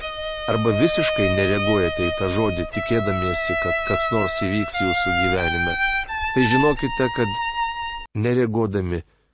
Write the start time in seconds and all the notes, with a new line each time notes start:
0.00 D#5
2.72 E5
4.73 F5
5.37 G5
6.08 A5
6.76 A#5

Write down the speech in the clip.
arba visiškai nereaguojate į tą žodį, tikėdamiesi, kad kas nors įvyks jūsų gyvenime, tai žinokite, kad nereaguodami